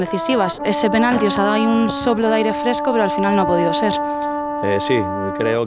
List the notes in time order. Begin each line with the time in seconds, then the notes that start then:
0.00 E4
0.56 D4
1.09 C#4
2.23 D4